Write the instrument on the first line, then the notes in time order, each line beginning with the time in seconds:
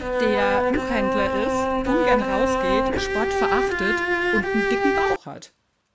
cello
0.00 B3
0.76 C4
1.85 B3
2.19 C4
2.97 G4
3.70 F4
4.43 G4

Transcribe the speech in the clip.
der Buchhändler ist, ungern rausgeht, Sport verachtet und einen dicken Bauch hat.